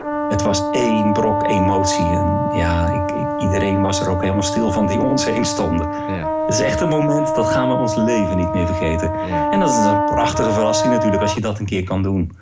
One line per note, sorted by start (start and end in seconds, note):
0.00 6.21 D4
6.21 9.29 D#4
9.29 10.32 D4
10.32 11.36 D#4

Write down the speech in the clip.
het was één brok emotie. En ja, ik, ik, iedereen was er ook helemaal stil van die ons heen stonden. Ja. Het is echt een moment dat gaan we ons leven niet meer vergeten. En dat is een prachtige verrassing natuurlijk als je dat een keer kan doen.